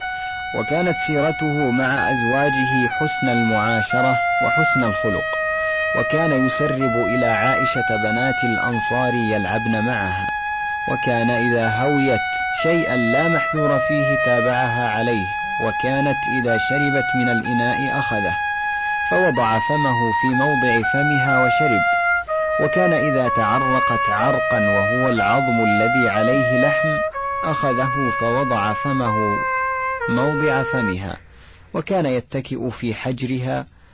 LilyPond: \new Staff \with { instrumentName = "trumpet" } { \time 4/4 \tempo 4 = 62 fis''2 gis''4 fis''4 | f''4 dis''2 e''4 | fis''4 gis''2. | fis''4 e''4 dis''4 gis''4~ |
gis''4 fis''4 gis''2 | ais''4 gis''8 fis''8 f''4 dis''4 | cis''4 dis''4 f''4 dis''4 | cis''2 c''4 ais'4 | }